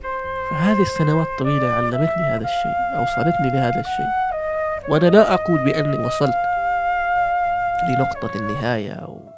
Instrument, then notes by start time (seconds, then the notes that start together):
flute
0.02 C5
1.43 D5
1.92 E5
2.42 F5
3.84 F#5
4.31 D#5
4.82 C#5
5.04 D#5
6.22 F5
8.14 C#5